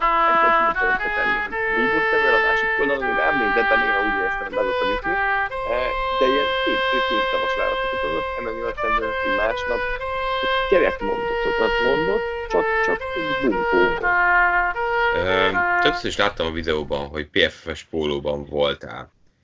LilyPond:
\new Staff \with { instrumentName = "oboe" } { \time 4/4 \tempo 4 = 120 e'4. fis'8 gis'4 a'4~ | a'2 g'2~ | g'4 b'4 g'4 c''4~ | c''1~ |
c''4. d''8 c''4 b'4 | c''2 ais'2~ | ais'4 a'4 c''4 ais'4 | f'4. ais'4 a'8 f'4 | }